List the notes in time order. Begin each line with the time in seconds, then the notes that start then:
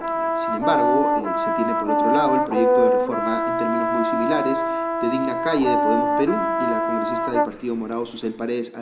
0.00 E4
0.60 D4
1.24 E4
1.86 D4
2.53 B3
3.11 E4
5.63 D4
6.26 E4
7.32 D4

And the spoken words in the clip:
Eh, sin embargo, eh, se tiene por otro lado el proyecto de reforma en términos muy similares de Digna Calle de Podemos Perú y la congresista del Partido Morado, Susel Paredes, ha